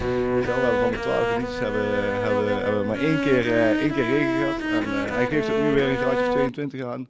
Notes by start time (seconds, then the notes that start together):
0.00 B2
0.45 B3
0.96 A#3
1.40 B3
2.94 C#4
3.43 D#4
3.89 E4
4.60 D#4
4.84 C#4
5.08 B3
5.31 A3
5.79 B3